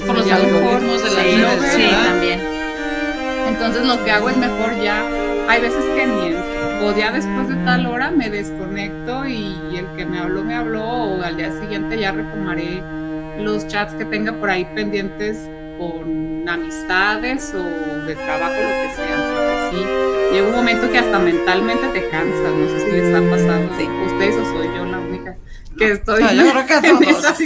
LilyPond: <<
  \new Staff \with { instrumentName = "violin" } { \time 4/4 \tempo 4 = 76 d''4 dis''4 f''4 g''4~ | g''4 f''2 dis''4 | f''4 g''2.~ | g''1~ |
g''1~ | g''2. gis''4 | g''8 f''8 dis''4 f''8 dis''8 cis''4 | c''2 ais'2 | }
  \new Staff \with { instrumentName = "violin" } { \time 4/4 b'4 c''4 ais'2 | c''2 ais'8 gis'8 g'4 | ais'1~ | ais'1~ |
ais'1~ | ais'2. c''4 | d''4 c''2 ais'4~ | ais'4 a'4 f'2 | }
  \new Staff \with { instrumentName = "viola" } { \time 4/4 g'2 f'4 dis'4~ | dis'2 d'4 dis'4 | d'4 dis'2.~ | dis'1~ |
dis'1~ | dis'1 | d'4 g'4 f'2 | fis'4 f'8 dis'8 cis'2 | }
  \new Staff \with { instrumentName = "cello" } { \time 4/4 g4 c'4 d'4 dis'8 d'8 | c'8 ais8 gis4 ais4 c'4 | ais8 gis8 g8 f8 dis2~ | dis1~ |
dis1~ | dis4 dis'4 d'4 c'4 | b4 c'8 ais8 a4 ais4 | dis4 f4 ais,2 | }
>>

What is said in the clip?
Es por O los mejor algoritmos de las Sí, no redes, veo. sí, ¿verdad? también. Entonces lo que hago es mejor ya, hay veces que ni entro, o ya después de tal hora me desconecto y el que me habló, me habló, o al día siguiente ya retomaré los chats que tenga por ahí pendientes con amistades o de trabajo, lo que sean, porque sí, llega un momento que hasta mentalmente te cansas, no sé si les ha pasado Sí. a ustedes o soy yo la única que estoy. No, yo creo que a en todos.